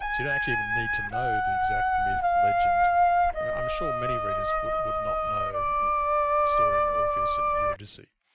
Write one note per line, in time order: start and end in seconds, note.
0.00 1.09 G#5
1.11 2.21 F#5
2.21 3.32 F5
3.33 5.53 D#5
5.53 7.75 D5